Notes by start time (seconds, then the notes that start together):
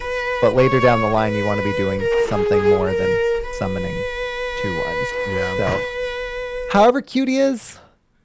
0.00 B4
0.58 C#5
1.16 B4
2.00 A#4
2.32 G#4
2.86 A#4
3.43 B4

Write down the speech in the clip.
But later down the line, you want to be doing something more than summoning two ones. Yeah. So, however cute he is,